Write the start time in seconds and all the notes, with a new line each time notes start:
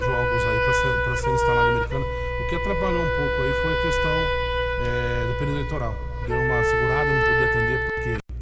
0.00 B4
1.22 A#4
1.90 B4
6.29 A4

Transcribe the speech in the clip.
jogos aí para ser, ser instalado americana. O que atrapalhou um pouco aí foi a questão é, do período eleitoral. Deu uma segurada, não podia atender porque